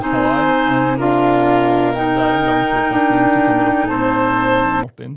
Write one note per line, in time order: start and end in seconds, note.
0.00 0.98 C4
0.00 0.97 D#4
0.00 0.97 C5
0.00 0.97 G#5
0.97 1.94 D4
0.97 1.94 F4
0.97 3.87 A#4
0.97 1.94 F5
1.94 2.91 D#4
1.94 4.83 D#4
1.94 3.86 G5
2.91 3.87 D4
3.86 4.83 C4
3.86 4.83 C5
3.86 4.83 A5